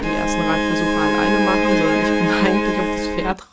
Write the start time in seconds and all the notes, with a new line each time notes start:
0.00 G#3 D#4 C5 G#5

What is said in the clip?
die ersten Reitversuche alleine machen, sondern ich bin eigentlich auf das Pferd